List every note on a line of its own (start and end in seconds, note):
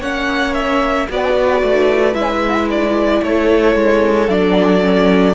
0.00 1.07 A#3
0.00 1.08 C#4
0.00 1.07 C#5
0.00 0.53 F#5
0.53 1.07 E5
1.08 1.62 B3
1.08 2.13 F#4
1.08 3.23 B4
1.08 2.14 D5
1.62 2.14 A3
2.13 3.21 G#3
2.13 4.28 E4
2.13 2.67 E5
2.70 3.23 D5
3.22 3.75 A3
3.22 5.33 A4
3.22 4.29 C#5
3.75 4.28 G#3
4.28 5.33 F#3
4.28 4.81 D4
4.28 5.33 D5
4.81 5.33 C#4